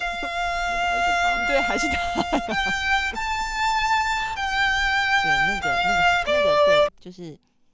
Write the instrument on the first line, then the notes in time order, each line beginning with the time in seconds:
violin
0.00 F5
2.49 G5
3.15 A5
4.36 G5
5.61 F5
6.26 D5